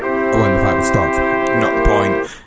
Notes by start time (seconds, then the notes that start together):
0.00 C4 E4 G4 C5
1.70 A#3